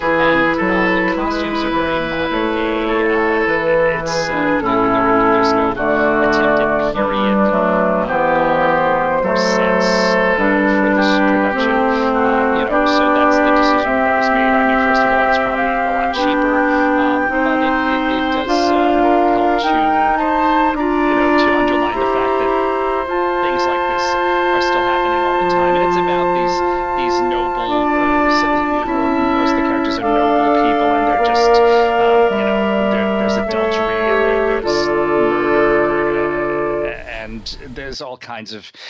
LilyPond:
<<
  \new Staff \with { instrumentName = "flute" } { \time 4/4 \tempo 4 = 52 b'2 cis''4 b'4 | a'4 d''4 b'4 c''4~ | c''4 b'4 c''4 d''4 | e''4. f''8 g''2 |
f''4 g''8 a''8 ais''2 | a''1~ | a''2 f''2 | e''2 d''2 | }
  \new Staff \with { instrumentName = "oboe" } { \time 4/4 gis'8 a'8 b'4. a'4 gis'8 | e'4 fis'4 d'4 g'4 | a'4. g'4 fis'8 g'4~ | g'2. c''4~ |
c''8 ais'4 c''8 d''4 c''4~ | c''1 | d''4 e''4 d''2~ | d''4 cis''4 a'2 | }
  \new Staff \with { instrumentName = "clarinet" } { \time 4/4 e'2.~ e'8. d'16 | cis'4 a4 g8 a8 b4 | a4 d'4 c'4 d'4 | c'2 d'4 dis'4 |
f'4 dis'4 f'4 g'4 | f'1~ | f'4 e'4 a'4 ais'4~ | ais'4 a'8 g'8 f'2 | }
  \new Staff \with { instrumentName = "bassoon" } { \time 4/4 e8 fis8 gis8 e8 a4 e4 | a,4 d4 g8 fis8 e4 | fis4 g4 a4 b4 | c'2 b4 c'4 |
d'4 dis'4 d'4 e'4 | f'2 f4 f'4 | d'4 cis'4 d'4 ais4 | g4 a4 d2 | }
>>